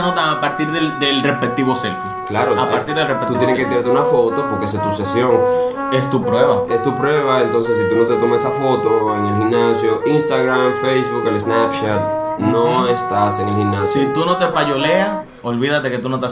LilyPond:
\new Staff \with { instrumentName = "trombone" } { \time 4/4 \tempo 4 = 126 fis'1~ | fis'4 gis'4 fis'8 e'8 dis'8 cis'8 | b4 cis'4 dis'8 cis'8 b4 | cis'4 b4 fis'4 gis'4 |
ais'4 gis'2 fis'4 | gis'4 ais'4 gis'2 | cis'4 dis'4 e'4 fis'4~ | fis'4 gis'4 fis'8 e'8 dis'4 | }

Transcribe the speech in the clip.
notan a partir del, del respectivo selfie. Claro, A partir del tú respectivo tienes que tirarte una foto porque esa es tu sesión. Es tu prueba. Es tu prueba, entonces si tú no te tomas esa foto en el gimnasio, Instagram, Facebook, el Snapchat, no estás en el gimnasio. Si tú no te payoleas, olvídate que tú no estás